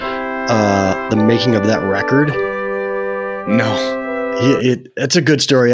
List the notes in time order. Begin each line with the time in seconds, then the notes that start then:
0.00 C4 E4 G4 C5
1.14 B3 D4 D5
1.72 A4
2.30 G3 G4 B4
3.45 C4 C5 E5
4.05 B4